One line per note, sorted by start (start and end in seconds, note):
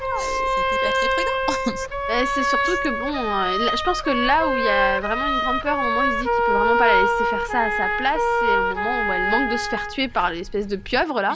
0.00 1.88 C5
1.90 3.12 C#5
3.12 4.04 D#5
4.04 4.35 C#5
4.39 5.01 C5
5.01 5.64 D#5
5.65 6.24 C#5
6.24 7.48 A#4
7.48 8.11 G#4
8.14 8.75 A#4
8.75 10.00 G#4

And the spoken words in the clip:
C'était pas très prudent. Bah, c'est surtout que bon, euh, là- je pense que là où il y a vraiment une grande peur, au moment où il se dit qu'il peut vraiment pas la laisser faire ça à sa place, c'est au moment où elle manque de se faire tuer par l'espèce de pieuvre là.